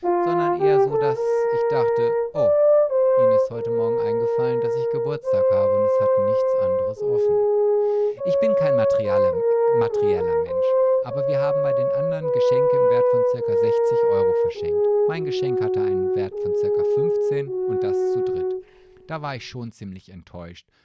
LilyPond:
\new Staff \with { instrumentName = "horn" } { \time 4/4 \tempo 4 = 103 f'4 g'8 a'8 ais'2 | d''4 c''4 ais'2~ | ais'4 c''2. | gis'2 cis''4. c''8 |
ais'4 gis'8 ais'8 c''4 cis''4~ | cis''4 b'2 ais'4~ | ais'4 gis'4 fis'2 | gis'2 fis'2 | }